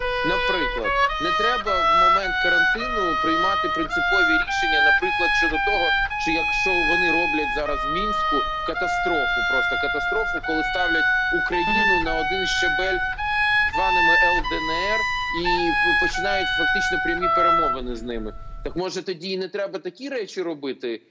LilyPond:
\new Staff \with { instrumentName = "oboe" } { \time 4/4 \tempo 4 = 108 b'4. cis''8 dis''4 e''4 | fis''4 dis''2 f''4 | g''4 gis''4 g''4 gis''4~ | gis''4.~ gis''16 dis''2 f''16~ |
f''2~ f''8. fis''4~ fis''16~ | fis''8. a''4 fis''2 gis''16~ | gis''8. a''4~ a''16 b''4.~ b''16 a''16 | gis''4 fis''2 e''4 | }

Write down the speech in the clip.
Наприклад, не треба в момент карантину приймати принципові рішення, наприклад, щодо того, що якщо вони роблять зараз в мінську катастрофу, просто катастрофу, коли ставлять Україну на один щабель званими ЛДНР і починають фактично прямі перемовини з ними. Так може тоді і не треба такі речі робити.